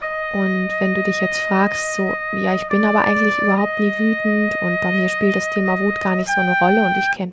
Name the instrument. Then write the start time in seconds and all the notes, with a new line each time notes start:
trumpet
0.01 D#5
2.69 D5
3.56 D#5
6.26 G5